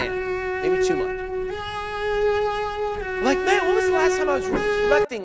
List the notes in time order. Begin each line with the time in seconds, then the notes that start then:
0.00 F#4
1.50 G#4
3.00 F#4
4.55 G#4